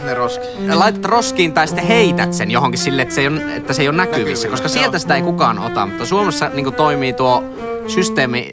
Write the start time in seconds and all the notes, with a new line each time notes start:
0.00 B3
0.55 G3
1.09 C4
1.69 F3
2.79 F4
3.06 E4
3.36 D4
3.65 C4
3.91 A#3
4.49 C4
5.05 F3
5.61 F4
5.86 E4
6.17 D4
6.46 C4
6.70 B3
7.26 C4
7.58 A#3
7.84 A3